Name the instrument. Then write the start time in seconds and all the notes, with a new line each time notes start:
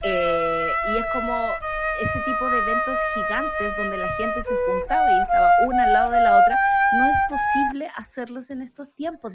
flute
0.01 E5
1.60 D#5
4.45 B4
4.86 F#5
5.27 F5
5.68 F#5
6.10 F5
6.48 G5
7.31 G#5